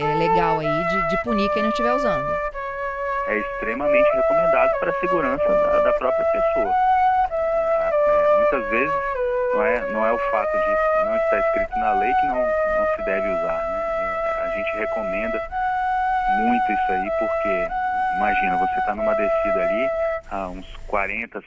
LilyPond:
\new Staff \with { instrumentName = "flute" } { \time 4/4 \tempo 4 = 95 a'4 e''4 d''2 | cis''2 d''8 e''4 cis''8~ | cis''8 d''4 e''4 fis''4 e''8~ | e''8 d''4 cis''4 b'4 cis''8~ |
cis''8 dis''4 e''4 fis''4 dis''8~ | dis''8 e''2.~ e''8~ | e''8 fis''2~ fis''8 e''4 | fis''2 e''2 | }